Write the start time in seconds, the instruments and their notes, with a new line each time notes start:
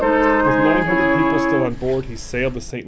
0.00 bassoon G#3, clarinet D#4, oboe A4, flute C5
0.45 oboe G#4
0.85 bassoon C#3, clarinet E4, flute C#5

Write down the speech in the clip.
With 900 people still on board, he sailed to St.